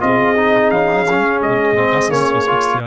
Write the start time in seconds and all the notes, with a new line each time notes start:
0.00 C4 F4 G#4 D#5
0.36 D#4
0.70 C#4 F5
1.10 C#4
1.41 G#3 D#5
1.75 C4
2.09 A#3 C#4 C#5
2.47 F4